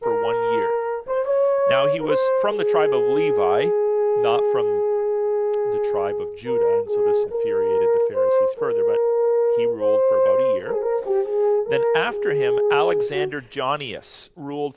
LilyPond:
\new Staff \with { instrumentName = "horn" } { \time 4/4 \tempo 4 = 144 ais'2~ ais'8 c''8 cis''4~ | cis''8. ais'16 c''4 gis'2~ | gis'1~ | gis'2.~ gis'8 ais'8~ |
ais'8 gis'4 ais'2 c''8~ | c''8 ais'2. c''8~ | c''4. ais'16 gis'16 ais'8 g'8 gis'4 | ais'4 gis'2~ gis'8 fis'8 | }